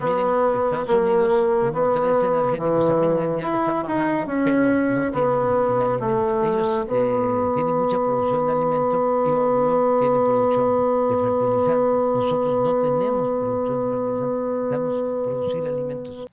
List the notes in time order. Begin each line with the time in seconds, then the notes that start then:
0.00 B3
0.86 A#3
1.73 B3
2.57 E3
3.41 E4
3.87 D#4
4.26 C#4
5.12 B3
6.00 A3
6.86 B3